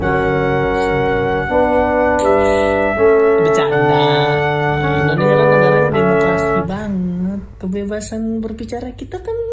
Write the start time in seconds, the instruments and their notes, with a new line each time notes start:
0.00 tuba F#3, trombone C#4, horn A#4, trumpet F#5
1.48 tuba B3, trombone D4, horn B4
2.20 tuba G3, trumpet E5
2.95 tuba A3, trombone C#4, horn A4
3.68 tuba D3, trombone D4, trumpet F#5
4.81 trombone C#4
5.17 trombone B3, horn G#4, trumpet D5
5.91 tuba A3, trombone C#4, horn A4, trumpet E5